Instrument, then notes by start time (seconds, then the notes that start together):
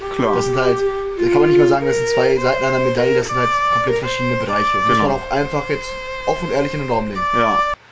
viola
0.00 G4
1.17 F4
1.81 A#4
2.37 C5
2.96 A#4
3.28 D5
3.88 A#4
4.02 C5
4.48 D5
5.05 C5
7.15 D5